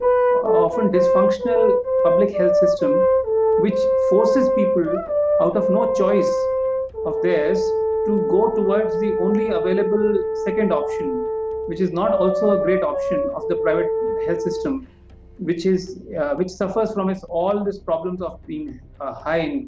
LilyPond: \new Staff \with { instrumentName = "horn" } { \time 4/4 \tempo 4 = 130 b'4 a'8 b'8 c''4 b'4 | c''4 d''4 c''4 a'4 | c''2~ c''8 d''16 e''16 d''4 | c''2. a'4~ |
a'1~ | a'1~ | a'2 d''2 | cis''4 a'2. | }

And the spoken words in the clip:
often dysfunctional public health system, which forces people out of no choice of theirs to go towards the only available second option, which is not also a great option of the private health system, which is uh, which suffers from its all these problems of being uh, high in